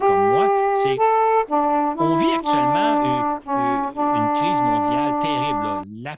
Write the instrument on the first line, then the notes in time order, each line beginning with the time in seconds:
saxophone
0.00 G4
0.96 A4
1.47 D4
1.95 E4
2.41 D4
3.43 C#4
3.92 D4